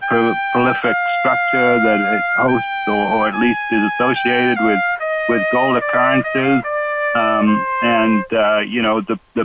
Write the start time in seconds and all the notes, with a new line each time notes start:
0.00 G5
0.82 F5
2.48 G5
3.32 G#5
4.15 G5
4.56 F5
4.99 D#5
5.80 D5
6.23 D#5
6.42 F5
6.63 D5
7.46 C5